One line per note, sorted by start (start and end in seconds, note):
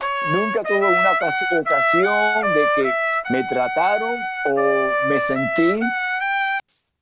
0.00 0.61 C#5
0.64 0.80 D#5
0.80 1.20 E5
1.20 1.61 F#5
1.65 2.03 E5
2.03 2.42 F#5
2.42 2.82 D5
2.83 3.24 E5
3.24 4.56 F#5
4.56 5.35 D5
5.35 5.75 E5
5.80 6.20 F#5
6.20 6.60 G5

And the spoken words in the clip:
nunca tuve una ocasión de que me trataron o me sentí